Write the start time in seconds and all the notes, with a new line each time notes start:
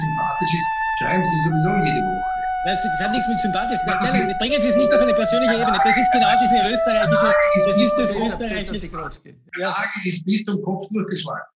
0.00 A5
1.49 F#5
4.48 D5
5.19 E5
5.57 F#5
5.76 G5
5.94 F#5
6.70 E5
7.06 D5